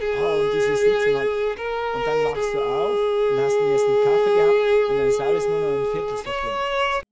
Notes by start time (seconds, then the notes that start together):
0.00 G#4
1.57 A#4
2.34 G#4
6.24 C#5